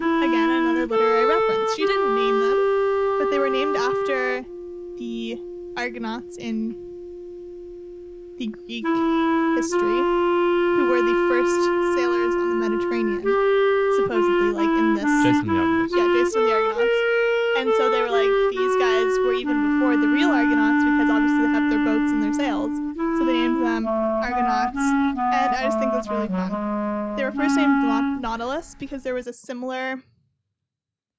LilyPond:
\new Staff \with { instrumentName = "clarinet" } { \time 4/4 \tempo 4 = 68 e'4 a'4 g'2~ | g'4 f'2.~ | f'2 e'4 f'4~ | f'2. g'4 |
f'8 e'8 d'8 e'8 f'8 a'8 ais'4 | a'8 g'8 fis'4 d'2~ | d'2 e'4 a8 b8 | cis'8 b8 a8 gis16 fis16 gis4 cis'4 | }